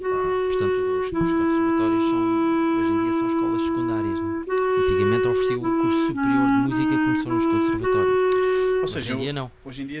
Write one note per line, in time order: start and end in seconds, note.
0.00 1.11 F#4
1.11 4.44 E4
4.46 5.57 F#4
5.60 6.13 E4
6.13 6.67 C#4
6.67 7.22 D#4
7.25 7.80 E4
7.80 8.91 F#4